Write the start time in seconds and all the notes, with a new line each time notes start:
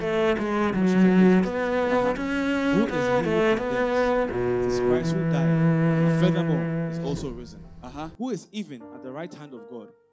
0.00 A3
0.38 G#3
0.73 F#3
1.44 B3
2.16 C#4
2.89 B3
3.24 A3
3.57 B3
4.30 B2
5.01 E3